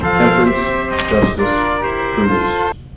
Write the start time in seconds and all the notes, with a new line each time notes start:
0.00 F3 A4 C5 F5
0.45 C4 G4 E5
0.90 D#5
1.36 D4 F4 A#4 D5
1.80 E4 G4 C5
2.27 F4 A4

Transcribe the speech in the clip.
Temperance, justice, prudence,